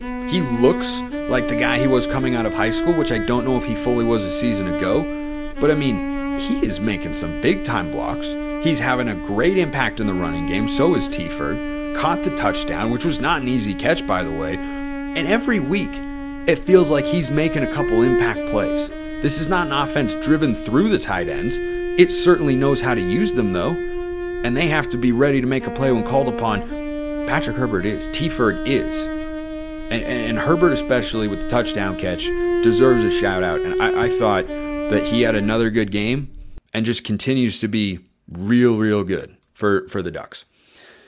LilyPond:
\new Staff \with { instrumentName = "viola" } { \time 4/4 \tempo 4 = 54 b4 d'4 e'4 d'4~ | d'4 cis'4 d'2~ | d'4 cis'4 d'2 | cis'2. d'8 dis'8 |
f'8 d'8 dis'2 f'4~ | f'2. ais4 | d'4 dis'2 d'4 | dis'4 f'4 fis'4 d'4 | }